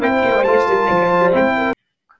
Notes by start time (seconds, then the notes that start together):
0.00 C4 E4 C5 G5
0.24 A#3
0.43 A3 F4 A5
0.67 G3 A#4
0.88 F3 C5
1.32 C4 E4 G5
1.56 A#4